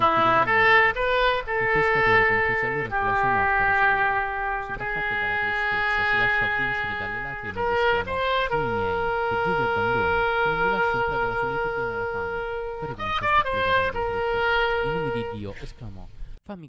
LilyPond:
\new Staff \with { instrumentName = "oboe" } { \time 4/4 \tempo 4 = 125 e'4 a'4 b'4 a'4~ | a'2 g'2~ | g'2 gis'2~ | gis'2.~ gis'8. ais'16~ |
ais'8. c''4 ais'2~ ais'16~ | ais'1~ | ais'2. dis''8 d''8 | c''4 ais'2. | }